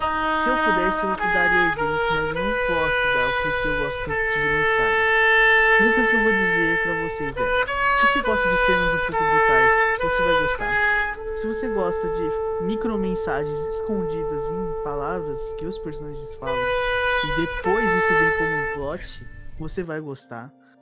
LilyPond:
\new Staff \with { instrumentName = "oboe" } { \time 4/4 \tempo 4 = 102 dis'2 gis'4 ais'4 | b'2. a'4~ | a'1~ | a'8 b'8 cis''4 b'4. a'8~ |
a'4 b'4 gis'4 a'4~ | a'1~ | a'1 | b'2 a'2 | }